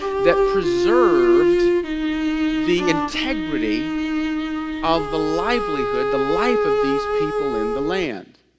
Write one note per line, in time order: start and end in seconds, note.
0.00 0.62 G4
0.62 1.83 F4
1.83 2.76 D#4
2.79 3.10 D4
3.12 4.94 D#4
4.94 8.03 G#4